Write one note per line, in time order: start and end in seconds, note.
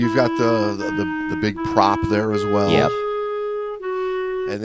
0.00 0.76 E4
0.77 1.53 D#4
1.54 2.28 E4
2.28 3.79 G#4
3.79 4.55 F#4